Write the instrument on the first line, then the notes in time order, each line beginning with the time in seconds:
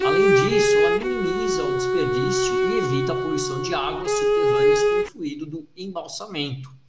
violin
0.00 G4
0.49 G#4
1.02 F#4
4.04 G#4